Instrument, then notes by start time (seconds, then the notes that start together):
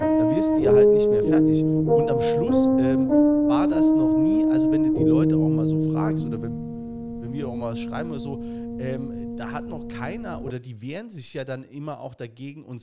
tuba
0.00 D#4
0.63 G#3
1.24 D#3
1.87 A#3
2.47 C4
3.09 D4
3.70 D#4
4.97 D#3
6.17 A#3